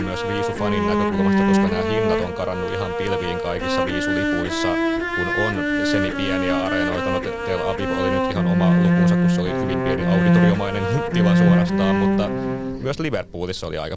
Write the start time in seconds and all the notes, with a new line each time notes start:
0.00 A#3
0.58 G#3
1.12 G3
1.68 A3
2.23 A#3
3.60 C4
3.89 D4
4.48 E4
5.00 F4
5.54 D4
6.12 C#4
6.66 D4
6.95 C4
7.24 A#3
7.79 C4
8.34 F3
9.45 C3
9.98 F3
10.56 A#3
11.11 F3
11.67 G3
12.23 C3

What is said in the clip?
myös viisufanin näkökulmasta, koska nämä hinnat on karannut ihan pilviin kaikissa viisulipuissa, kun on semipieniä areenoita. No Te- Tel Aviv oli nyt ihan oma lukunsa, kun se oli hyvin pieni auditoriomainen tila suorastaan, mutta myös Liverpoolissa oli aika